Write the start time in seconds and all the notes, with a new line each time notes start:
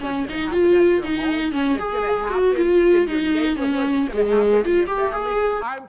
0.00 C#4
0.29 D#4
0.51 F4
1.02 D#4
1.51 C#4
1.78 G#4
2.29 F#4
2.56 F4
3.07 D#4
3.56 C#4
4.13 G#3
4.65 F4
4.86 G4
5.11 G#4